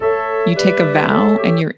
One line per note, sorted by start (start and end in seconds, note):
0.00 0.54 A3
0.00 0.52 A4
0.00 0.55 C#5
0.00 1.62 E5
0.54 1.07 G3
0.54 1.10 B4
0.54 1.09 D5
1.07 1.62 A3
1.07 1.37 A4
1.07 1.62 C#5
1.37 1.62 G4